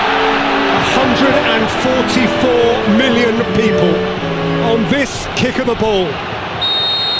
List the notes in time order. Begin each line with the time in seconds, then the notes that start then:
0.00 A3 C#4 A4 E5
0.45 G4
0.86 B3 D4 F#4 D5
1.70 G#3 B3 E4 E5
2.12 D5
2.51 A3 C#5
2.94 G#3
3.34 F#3 A4 D5
4.19 E3 C#4 G#4 C#5